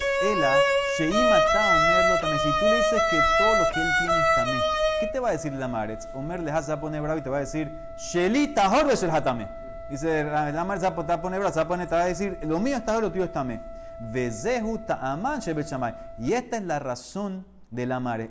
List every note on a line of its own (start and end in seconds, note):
0.00 1.10 C#5
1.11 1.47 D#5
1.47 2.22 E5
2.22 2.96 D#5
2.96 3.70 E5
3.73 4.07 F#5
4.07 4.44 E5
4.44 5.18 D#5
5.18 16.29 E5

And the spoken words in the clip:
Ela, sheima ta omerlo tamé. Si tú le dices que todo lo que él tiene es tamé, ¿qué te va a decir la Maaretz? Omer le vas a poner bravo y te va a decir, Shelita horbe el hatame. Dice, la Maaretz va a poner bravo, te va a decir, lo mío está lo tuyo es tamé. Vezehu ta'aman. Y esta es la razón del Amares.